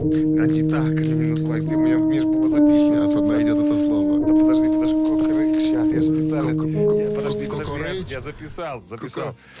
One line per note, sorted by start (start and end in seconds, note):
0.00 1.66 D#3
1.66 2.50 D#4
2.51 4.20 D4
4.22 5.91 D#4
5.92 6.73 D#3
6.73 7.58 G#3